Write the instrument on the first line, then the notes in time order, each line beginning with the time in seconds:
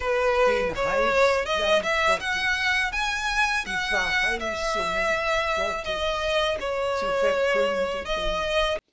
violin
0.00 B4
0.75 C#5
1.45 D#5
1.82 E5
2.20 F#5
2.91 G#5
3.66 F#5
4.39 E5
5.84 D#5
6.60 C#5
8.05 D#5